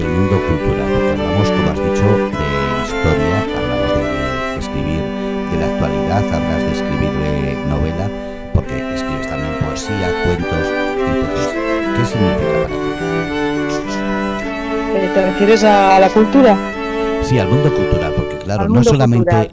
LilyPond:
<<
  \new Staff \with { instrumentName = "violin" } { \time 4/4 \tempo 4 = 104 b'4. c''8 d''4 b'4 | e''4 f''8 e''8 d''4 e''4 | d''1~ | d''2. e''4~ |
e''4 fis''4 g''4 e''4~ | e''4 d''8 c''8 fis''2 | e''2 fis''2 | e''2 d''2 | }
  \new Staff \with { instrumentName = "violin" } { \time 4/4 fis'4 g'4 a'4 g'4 | b'4 a'4. g'4.~ | g'1~ | g'1~ |
g'4 a'4 g'2 | c''8 b'8 a'8 g'8 fis'8 g'8 a'8 fis'8 | b'4 a'2 b'4~ | b'4 a'2. | }
  \new Staff \with { instrumentName = "viola" } { \time 4/4 d'1~ | d'8 b8 c'4 d'4. c'8 | b1~ | b2. c'4~ |
c'2 d'4 c'8 d'8 | e'4 a4 d'2~ | d'4 cis'4 d'2~ | d'4 cis'4 fis'2 | }
  \new Staff \with { instrumentName = "cello" } { \time 4/4 b8 a8 g4~ g16 fis8. g4 | gis4 a4 b4 c'4 | g1~ | g2. c'4 |
ais4 a4 b4 c'8 b8 | a8 g8 fis8 e8 d8 e8 d4 | g4 a4 d'8 cis'8 b8 a8 | g4 a4 d2 | }
>>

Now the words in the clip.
el mundo cultural? Porque hablamos, como has dicho, de historia, hablamos de escribir de la actualidad, hablas de escribir eh, novela, porque escribes también poesía, cuentos. Entonces, ¿qué significa para ti? Eh, ¿Te refieres a la cultura? Sí, al mundo cultural, porque claro, no solamente